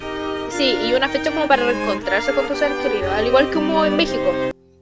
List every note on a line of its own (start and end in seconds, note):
0.00 0.49 D#4
0.00 0.51 G4
0.00 1.49 A#4
0.00 0.50 D#5
0.50 1.01 D4
0.50 1.01 F4
0.50 1.00 F5
1.00 1.50 D#4
1.00 1.26 D#4
1.00 1.50 G5
1.26 1.51 D4
1.49 2.01 G#3
1.49 2.02 D#4
1.49 2.00 C5
1.49 2.00 G#5
2.00 2.51 A#3
2.00 3.28 D4
2.00 2.26 A#4
2.00 2.51 F5
2.26 2.51 G#4
2.51 3.01 B3
2.51 4.51 G4
2.51 3.01 G5
3.03 3.53 C4
3.03 3.54 D#5
3.28 3.78 C4
3.53 4.03 G3
3.53 4.05 D5
3.80 4.03 B3
4.03 4.51 C3
4.03 4.51 D#4
4.03 4.51 C5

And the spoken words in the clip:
Sí, y una fecha como para reencontrarse con tus seres queridos, al igual que como en México.